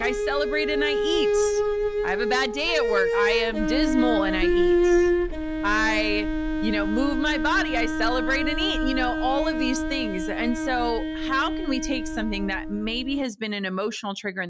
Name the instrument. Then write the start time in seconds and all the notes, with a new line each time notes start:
viola
0.00 G#4
2.66 A#4
3.53 D#4
4.41 F4
5.31 D#4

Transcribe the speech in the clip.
I celebrate and I eat. I have a bad day at work. I am dismal and I eat. I, you know, move my body. I celebrate and eat, you know, all of these things. And so, how can we take something that maybe has been an emotional trigger in